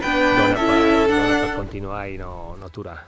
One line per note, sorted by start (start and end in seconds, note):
0.00 0.57 B3
0.00 0.58 D4
0.00 0.53 B4
0.00 0.54 G5
0.54 1.09 C#4
0.54 1.08 E4
0.54 1.62 A4
0.54 1.08 E5
1.08 1.61 D4
1.08 1.62 D4
1.08 1.61 F#5